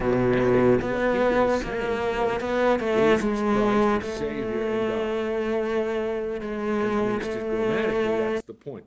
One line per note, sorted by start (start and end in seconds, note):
0.00 0.79 B2
0.81 1.61 B3
1.62 2.40 A#3
2.40 2.79 B3
2.79 3.19 A3
3.20 4.00 G#3
4.01 6.40 A3
6.40 7.20 G#3
7.22 8.40 A3